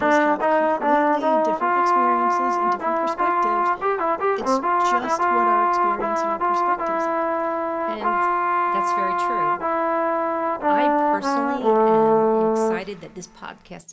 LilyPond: \new Staff \with { instrumentName = "trombone" } { \time 4/4 \tempo 4 = 150 d'4 dis'4 d'4 dis'4 | f'2. e'4 | f'4. g'8 e'8 g'8 c'8 f'8~ | f'8 e'8 f'2 e'4 |
f'4 e'2. | f'1 | e'2~ e'8 d'4. | cis'4 a2. | }